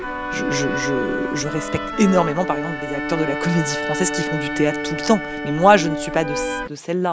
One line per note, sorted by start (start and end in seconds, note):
0.00 1.43 B3
0.00 1.93 D4
0.00 1.43 F#4
0.00 1.43 B4
1.43 1.90 G#3
1.43 1.91 B4
1.43 2.34 E5
1.90 2.37 A3
1.90 2.36 C#4
1.90 6.20 A4
2.34 5.70 D3
2.34 6.64 D4
2.34 6.15 F#5
5.72 6.20 D4
6.17 6.68 B3
6.17 6.68 B4
6.17 6.65 G5